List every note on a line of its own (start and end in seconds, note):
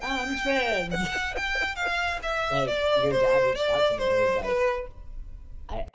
0.00 0.88 G5
0.91 1.35 F#5
1.36 1.75 G5
1.75 2.19 F5
2.22 2.67 E5
2.67 3.11 D5
3.11 3.55 C5
3.55 3.98 D5
3.98 4.42 C5
4.43 4.87 B4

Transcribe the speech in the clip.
I'm trans." like your dad reached out to me. He was like, I,